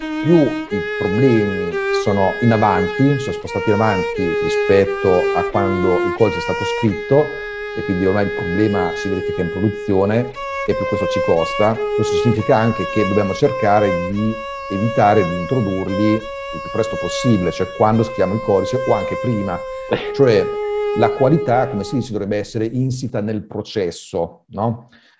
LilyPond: \new Staff \with { instrumentName = "violin" } { \time 4/4 \tempo 4 = 87 dis'4 gis'4. g'8 gis'4~ | gis'4 ais'4 gis'4 g'4 | f'4 ais'4 gis'2~ | gis'2. cis''8 c''8~ |
c''8 cis''8 gis'4 cis''4. c''8~ | c''8 cis''2~ cis''8 c''8 cis''8~ | cis''2 c''2~ | c''4 gis'2. | }